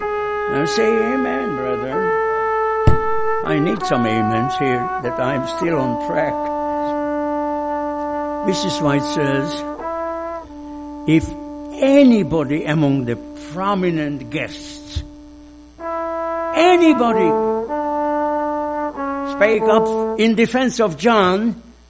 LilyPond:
\new Staff \with { instrumentName = "trombone" } { \time 4/4 \tempo 4 = 95 gis'2. a'4~ | a'4. g'8 fis'2 | e'4 d'2.~ | d'2.~ d'8 e'8~ |
e'8 d'2.~ d'8~ | d'1~ | d'4 e'2 a4 | d'2 cis'4 a4 | }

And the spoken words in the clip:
Now say amen, brethren. I need some amens here that I'm still on track. Mrs. White says, if anybody among the prominent guests, anybody spake up in defense of John,